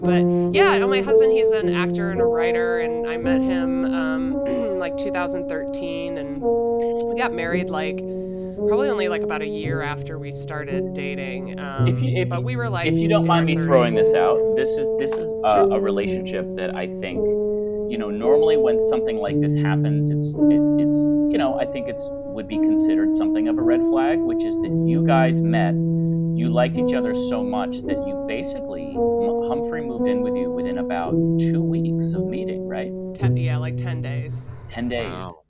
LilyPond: \new Staff \with { instrumentName = "tuba" } { \time 4/4 \tempo 4 = 56 f8 g8 a8 f8 ais4 c'4 | cis'2 ais4 fis4 | gis4 cis4 fis4 b,4 | e4 a4. g8 fis4 |
gis4 a4 d4 d'4 | cis'4 dis'4 e'4 e4~ | e4 b4 cis'4 ais4 | b4 e4 fis4 b,4 | }